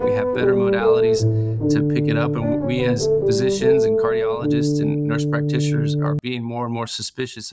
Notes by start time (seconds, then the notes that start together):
0.00 B3
0.41 G3
0.80 A3
1.19 A2
1.60 D3
2.41 D4
2.60 C#4
2.78 B3
2.99 A3
3.20 G3
3.60 A3
4.41 D3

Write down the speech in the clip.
We have better modalities to pick it up. And we, as physicians and cardiologists and nurse practitioners, are being more and more suspicious